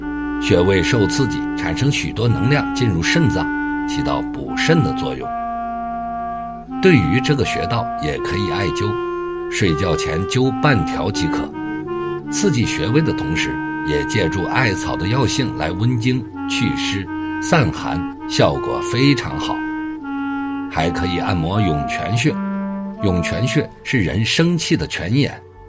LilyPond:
\new Staff \with { instrumentName = "clarinet" } { \time 4/4 \tempo 4 = 81 d'2. cis'4 | d'2 c'4 ais4~ | ais4 c'4 ais4 f'4~ | f'4 g'4 c'4 d'8 dis'8 |
f'8 d'8 dis'2.~ | dis'2 cis'4 dis'4 | cis'8 dis'8 f'4 dis'4 cis'4 | c'4 ais4 g4 a4 | }